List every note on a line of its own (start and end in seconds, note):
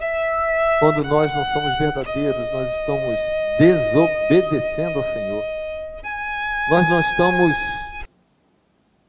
0.00 1.00 E5
1.03 2.03 F#5
2.05 6.03 D#5
6.03 8.03 G#5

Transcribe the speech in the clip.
Quando nós não somos verdadeiros, nós estamos desobedecendo ao Senhor. Nós não estamos